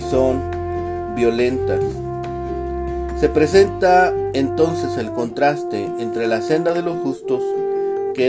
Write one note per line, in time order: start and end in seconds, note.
0.00 1.44 F4
1.46 1.93 G4
1.93 3.85 F4
3.85 4.33 G4
4.33 5.03 F4
5.03 5.27 E4
5.30 7.21 F4
7.21 8.17 G4